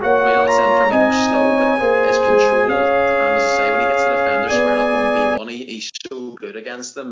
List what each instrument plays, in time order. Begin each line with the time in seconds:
0.00 tuba A#3, trombone F#4, horn C#5, trumpet F#5
0.46 trombone F4, trumpet A#5
0.89 tuba C4, trombone D#4, horn D#5, trumpet G#5
1.33 horn C#5
1.79 tuba A#3, trombone G#4, horn C5
2.26 tuba G#3
2.67 tuba C#4, horn C#5, trumpet F5
4.47 tuba B3, horn D5, trumpet G#5